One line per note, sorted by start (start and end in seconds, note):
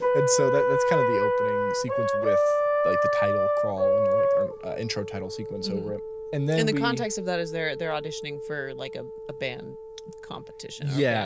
0.00 1.88 B4
1.88 2.24 C#5
2.24 3.74 D5
3.77 4.49 C#5
4.49 11.05 A4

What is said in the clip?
and so that that's kind of the opening sequence with like the title crawl and like or, uh, intro title sequence over it. And then In the we- context of that, is they're they're auditioning for like a, a band competition or yes,